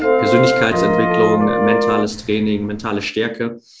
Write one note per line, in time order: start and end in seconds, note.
0.00 0.69 A3
0.00 0.70 C4
0.00 0.70 C5
0.00 0.69 F5
0.70 1.40 F3
0.70 2.08 F4
0.70 1.06 A#4
0.70 1.39 D#5
1.07 1.39 A4
1.39 2.09 A#3
1.39 2.08 A#4
1.39 2.09 D5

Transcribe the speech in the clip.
Persönlichkeitsentwicklung, mentales Training, mentale Stärke.